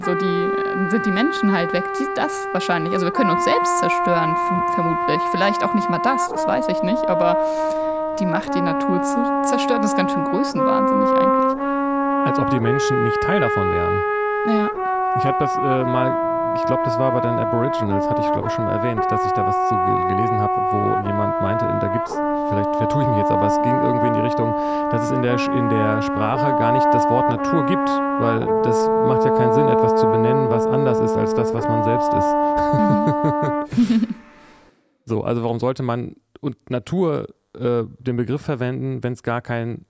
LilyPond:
\new Staff \with { instrumentName = "trombone" } { \time 4/4 \tempo 4 = 57 g'2. f'4~ | f'2 dis'2 | cis'2 c'4 cis'4 | gis'2 fis'4 e'4~ |
e'4 d'8 e'8 fis'2 | e'4 d'2. | cis'4 d'4 cis'4 a4~ | a2 d'2 | }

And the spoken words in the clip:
So die sind die Menschen halt weg, die das wahrscheinlich. Also wir können uns selbst zerstören, vermutlich. Vielleicht auch nicht mal das, das weiß ich nicht, aber die Macht, die Natur zu zerstören, das ist ganz schön größenwahnsinnig eigentlich. Als ob die Menschen nicht Teil davon wären. Ja. Ich hatte das äh, mal, ich glaube, das war bei den Aboriginals, hatte ich glaube ich schon mal erwähnt, dass ich da was zu gelesen habe, wo jemand meinte, in, da gibt's, vielleicht vertue ich mich jetzt, aber es ging irgendwie in die Richtung, dass es in der, in der Sprache gar nicht das Wort Natur gibt, weil das macht ja keinen Sinn, etwas zu benennen, was anders ist als das, was man selbst ist. Mhm. so, also warum sollte man und Natur äh, den Begriff verwenden, wenn es gar kein